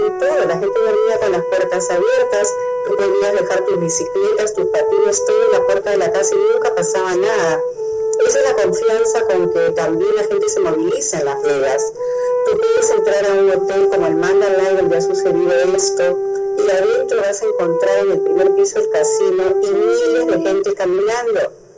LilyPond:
\new Staff \with { instrumentName = "horn" } { \time 4/4 \tempo 4 = 93 fis'4 b'2.~ | b'2. a'4 | b'4 a'2 b'4 | a'1~ |
a'4. gis'8 a'8 b'4 a'8~ | a'8 g'2.~ g'8~ | g'2. b'4 | g'4 a'4 g'8 f'8 e'4 | }